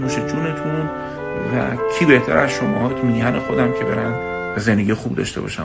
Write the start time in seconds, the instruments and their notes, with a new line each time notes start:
0.00 tuba D3, trombone D4, horn F#4, trumpet A4
0.60 tuba D4
0.86 tuba C4
1.15 tuba B3, horn G#4, trumpet B4
1.73 tuba A3, trombone E4, horn A4, trumpet C5
2.29 tuba B3, trombone D4, horn G4, trumpet D5
2.86 trombone C4, tuba C4, trumpet E5
3.46 tuba A3, horn A4
4.01 tuba F3, trumpet F5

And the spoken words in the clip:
نوش جونتون و کی بهتر از شما ها تو میهن خودم که برن و زندگی خوب داشته باشن.